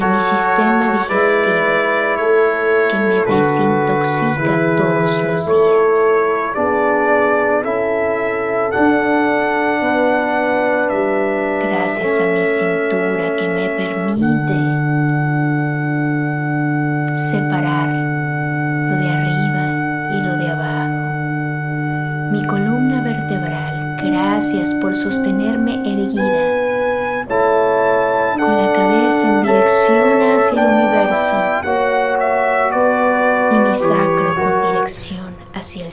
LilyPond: <<
  \new Staff \with { instrumentName = "trumpet" } { \time 4/4 \tempo 4 = 55 cis''4 d''4 cis''4 b'4~ | b'4 cis''4 d''4 e''4 | fis''2 e''2~ | e''4 fis''2.~ |
fis''1~ | fis''1 | gis''4 a''4 fis''4 e''4 | g''4 fis''8 e''8 d''4 cis''4 | }
  \new Staff \with { instrumentName = "horn" } { \time 4/4 a'4 b'4 a'2 | gis'4 a'4 gis'4 a'4~ | a'4 b'2 a'4~ | a'1~ |
a'1~ | a'1 | b'4 cis''4 a'4 cis''4 | d''4 cis''4 b'4. ais'8 | }
  \new Staff \with { instrumentName = "trombone" } { \time 4/4 fis'4 e'2 fis'4 | e'2 d'4 e'4 | d'2. cis'4~ | cis'4 d'2.~ |
d'1~ | d'1~ | d'4 e'4 d'4 a'4 | d'8 e'8 fis'2 g'8 fis'8 | }
  \new Staff \with { instrumentName = "tuba" } { \time 4/4 fis4 gis4 a4 d4 | e4 a4 b4 cis'4 | d'4 b4 g4 a4~ | a4 d2.~ |
d1~ | d2 d'4 c'4 | b4 a4 d'4 cis'4 | b4 ais4 b4 e8 fis8 | }
>>